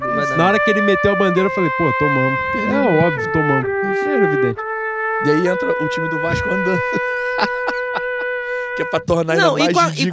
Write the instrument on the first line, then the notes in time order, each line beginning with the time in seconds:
trumpet
0.00 D5
1.36 C5
2.71 B4
3.17 A4
3.63 G4
4.57 A4
5.45 B4